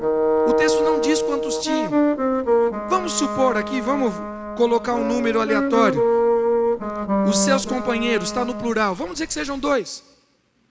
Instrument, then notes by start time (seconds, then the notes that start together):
bassoon
0.00 D#3
1.64 D#4
1.89 D4
2.16 C4
2.45 A#3
2.70 G#3
4.90 C#3
5.45 C#4
5.70 C4
5.95 A#3
6.80 G#3
7.06 G3
7.65 G#3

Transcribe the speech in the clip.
O texto não diz quantos tinham. Vamos supor aqui, vamos colocar um número aleatório. Os seus companheiros, está no plural, vamos dizer que sejam dois.